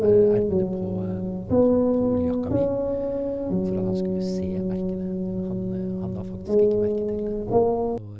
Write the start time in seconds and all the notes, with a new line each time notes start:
0.00 G#3
0.49 F#3
1.49 B3
2.50 C#4
3.50 F#3
6.47 G#3
7.50 A#3